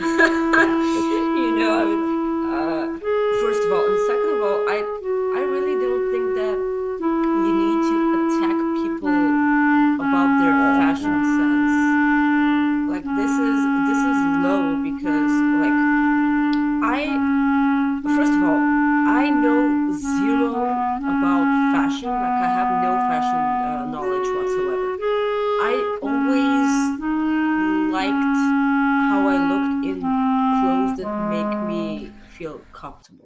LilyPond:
\new Staff \with { instrumentName = "clarinet" } { \time 4/4 \tempo 4 = 60 e'2. gis'4~ | gis'4 fis'2 e'4~ | e'4 d'4 cis'4 d'4~ | d'4 cis'2 d'4~ |
d'4 cis'4 d'2 | cis'8 b8 cis'4 b2 | fis'4 gis'4 cis'4 dis'4 | cis'2 c'4 gis4 | }